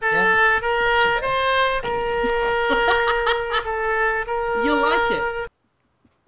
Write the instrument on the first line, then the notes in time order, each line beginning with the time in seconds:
oboe
0.01 A4
0.61 A#4
1.21 C5
1.83 A#4
3.64 A4
4.26 A#4